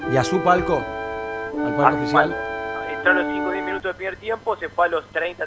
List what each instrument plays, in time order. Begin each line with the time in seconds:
0.00 tuba E4, trombone G4, horn B4, trumpet G5
0.76 tuba C#4, trombone E4, horn A4
1.51 tuba D4, trombone D4, trumpet F#5
2.26 tuba C#4, trombone E4, trumpet G5
3.03 tuba D4, trombone D4, trumpet F#5